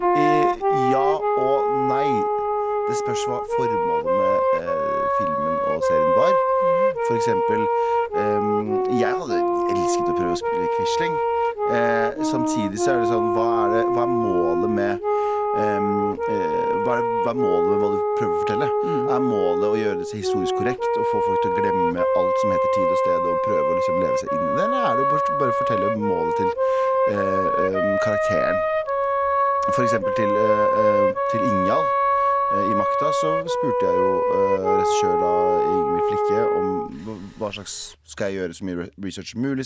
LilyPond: \new Staff \with { instrumentName = "saxophone" } { \time 4/4 \tempo 4 = 52 f'8 g'8 gis'2 ais'8 c''8 | cis''4 c''4 ais'4 gis'8 fis'8 | f'4 ais'4 gis'8 dis'8 f'4~ | f'4 gis'4 ais'4 gis'4~ |
gis'4. fis'8 ais'4 c''4~ | c''4 cis''4. ais'8 c''8 cis''8 | dis''4 cis''4 c''4 cis''4~ | cis''4 b'4 gis'2 | }